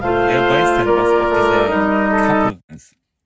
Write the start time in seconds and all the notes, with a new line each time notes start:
0.00 A3 F4 C5 F5
0.84 A#3 A#4 D5
1.29 A3
1.67 G3 D#4 D#5
2.10 A4